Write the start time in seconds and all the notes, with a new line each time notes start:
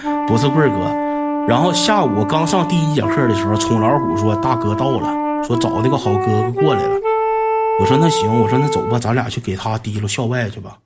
0.00 D4
2.99 E4
4.98 D4
5.48 E4
6.00 F#4
6.53 G4
7.00 A4